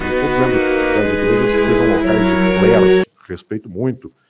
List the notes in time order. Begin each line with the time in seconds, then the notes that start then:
0.00 B3 D#4 F#4 B4
0.51 A#3
1.01 G#3 G#4
1.51 E4
2.03 F#3 A#4 C#5
2.54 F#4